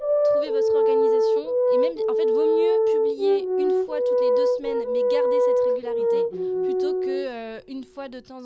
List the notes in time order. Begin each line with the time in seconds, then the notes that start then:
0.00 D5
0.46 A4
1.44 B4
1.95 A4
3.17 G4
3.38 F#4
3.87 B4
4.63 A#4
4.84 B4
5.82 A#4
6.31 F#4